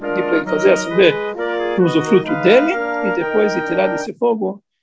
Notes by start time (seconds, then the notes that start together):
0.00 G#3 D4 F4 A#4
0.43 F#3 D#4 A#4 D#5
0.89 G#3 G#4 B4
1.34 A#3 F4 A#4 D5
1.59 G#4
1.79 B3 D#4 F#4 D#5
2.04 A#3
2.24 G#3 B4 F5
2.70 A#3 D4 A#4
3.18 D#3 D#4 G5
3.64 D4